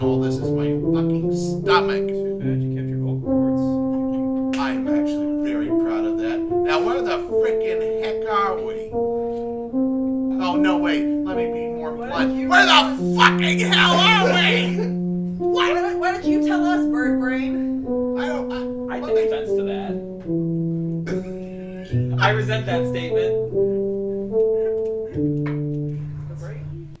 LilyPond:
\new Staff \with { instrumentName = "tuba" } { \time 4/4 \tempo 4 = 74 c8 d8 e8 f8 g4 c4 | c'2 d'4 e'4 | f'4 a2 ais4 | c'4 d'4 ais4 c'4 |
f2. f'4 | d'4 c'4 b4. a8 | g8 fis8 e4 fis4 b,4 | b8 a8 g4 a4 d4 | }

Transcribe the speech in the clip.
all this is my fucking stomach. Too bad you kept your vocal cords. I'm actually very proud of that. Now, where the frickin' heck are we? Oh, no, wait. Let me be more Why blunt. don't you Where the us- fucking hell are we? Why, don't, why don't you tell us, Bird Brain? I don't. I, I what take they- offense to that. I resent that statement. The brain.